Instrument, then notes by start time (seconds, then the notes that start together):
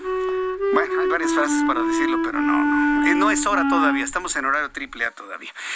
clarinet
0.00 F#4
0.58 G4
0.86 F#4
1.17 E4
1.44 D4
1.72 E4
2.31 D4
3.49 C#4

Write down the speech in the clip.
Bueno, hay varias frases para decirlo, pero no, no. Eh, no es hora todavía, estamos en horario triple A todavía.